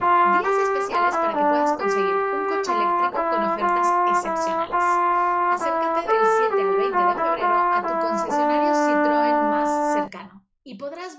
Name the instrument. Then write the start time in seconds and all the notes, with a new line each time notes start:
trombone
0.01 F4
0.43 G4
0.93 F4
1.13 E4
1.34 D4
1.80 G4
2.66 F4
3.16 E4
3.60 F4
4.24 E4
4.71 F4
5.59 E4
6.07 A4
6.50 G4
6.93 F4
7.16 E4
7.40 F4
7.83 E4
8.30 D4